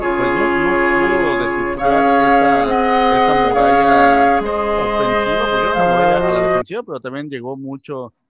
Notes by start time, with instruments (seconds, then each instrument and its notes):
0.00 bassoon C#3, clarinet F4, oboe G#4, flute C#5
1.77 bassoon C#4, clarinet G#4, oboe C#5, flute F5
2.63 bassoon C4, flute F#5
2.70 oboe D#5
3.53 bassoon C#4, oboe C#5, flute F5
4.40 bassoon G#3, oboe C5, flute D#5
5.73 bassoon F3, flute F5
6.19 clarinet F#4, flute D#5